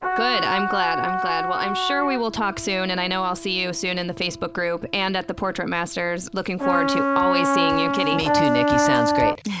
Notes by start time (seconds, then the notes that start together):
0.03 F#4
2.22 E4
6.59 C#4
8.24 D4